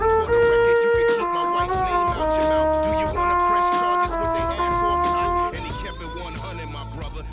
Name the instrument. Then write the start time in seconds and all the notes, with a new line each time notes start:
trombone
0.00 A4
0.27 A#4
1.20 F4
1.68 F#4
1.91 F4
2.18 D#4
3.15 F4
4.09 E4
4.57 F4